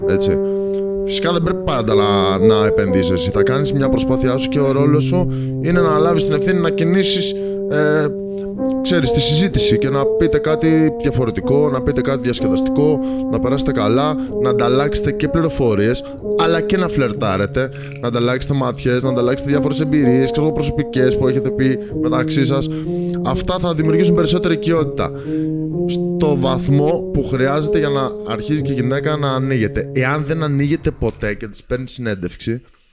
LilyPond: \new Staff \with { instrumentName = "tuba" } { \time 4/4 \tempo 4 = 63 g4. fis8 g8 a8 b8 g8 | c'4 c4 g2~ | g4 c'8 ais8 gis8 a8 ais4 | b4 c'2 gis4 |
cis'4 gis4 cis2 | cis'8 c'8 ais4 gis4 dis4 | f8 fis8 gis4 cis8 dis8 f4 | fis4 gis4 cis2 | }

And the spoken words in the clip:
Έτσι. Φυσικά δεν πρέπει πάντα να, να επενδύσεις. εσύ. Θα κάνεις μια προσπάθειά σου και ο ρόλος σου είναι να λάβεις την ευθύνη να κινήσεις ε, ξέρεις, τη συζήτηση και να πείτε κάτι διαφορετικό, να πείτε κάτι διασκεδαστικό, να περάσετε καλά, να ανταλλάξετε και πληροφορίες, αλλά και να φλερτάρετε, να ανταλλάξετε ματιές, να ανταλλάξετε διάφορες εμπειρίες, ξέρω, προσωπικές που έχετε πει μεταξύ σας. Αυτά θα δημιουργήσουν περισσότερη οικειότητα. στο βαθμό που χρειάζεται για να αρχίζει και η γυναίκα να ανοίγεται. Εάν δεν ανοίγεται ποτέ και της παίρνει συνέντευξη,